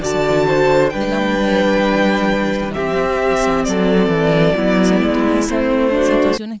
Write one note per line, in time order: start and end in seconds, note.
0.00 0.93 D3
0.00 0.90 F#4
0.00 0.45 D5
0.00 0.89 A5
0.47 0.92 C5
0.89 2.75 G3
0.89 2.72 D4
0.89 2.73 B4
0.89 2.71 G5
2.73 4.56 C4
2.73 3.67 C4
2.73 3.64 G4
2.73 3.64 E5
3.64 4.07 F#3
3.64 4.56 A4
3.64 5.45 D5
4.07 4.52 E3
4.56 5.02 F#3
4.56 5.47 B3
4.56 5.92 E4
5.03 5.48 G#3
5.48 6.38 A3
5.48 5.90 C4
5.48 6.38 C5
5.90 6.36 D4
5.90 6.38 F#4